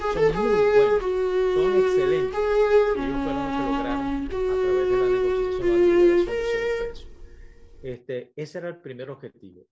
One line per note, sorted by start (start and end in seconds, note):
0.00 0.16 G#4
0.16 0.33 A4
0.33 0.99 G#4
1.00 2.32 F#4
2.33 2.95 G#4
2.95 4.27 C#4
4.31 5.61 F#4
5.61 6.27 F4
6.27 6.93 A#4